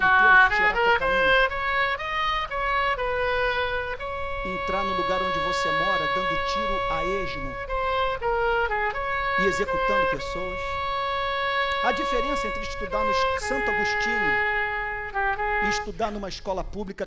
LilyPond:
\new Staff \with { instrumentName = "oboe" } { \time 4/4 \tempo 4 = 121 fis'4 gis'8 ais'8 c''4 cis''4 | dis''4 cis''4 b'2 | cis''1~ | cis''2.~ cis''8 c''8~ |
c''8 ais'4 gis'8 cis''4. c''8~ | c''8 cis''2.~ cis''8~ | cis''2 c''4 gis'4~ | gis'2~ gis'8 g'8 gis'4 | }